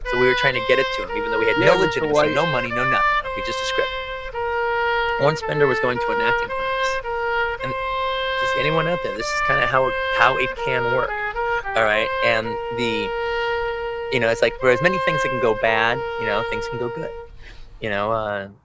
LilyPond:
\new Staff \with { instrumentName = "oboe" } { \time 4/4 \tempo 4 = 111 b'4 c''4 ais'2 | c''4 d''4 c''2 | ais'2 a'4 ais'4 | c''4 ais'4 c''2~ |
c''4 d''4 c''4. ais'8~ | ais'8 gis'8 ais'8 g'8 c''4 ais'4~ | ais'2. c''4~ | c''4 ais'2. | }